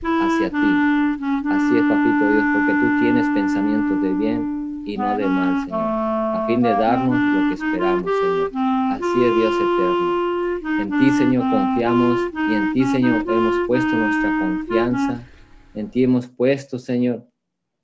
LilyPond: \new Staff \with { instrumentName = "clarinet" } { \time 4/4 \tempo 4 = 127 e'4 d'4. cis'8 d'4~ | d'1~ | d'2~ d'8 b8 cis'4 | a2 ais8 c'8 d'4 |
dis'8 f'8 g'4 c'4 f'4~ | f'2~ f'8 dis'8 d'4 | c'4 f'4 dis'4 cis'8 dis'8 | f'4 dis'2 f'8 cis'8 | }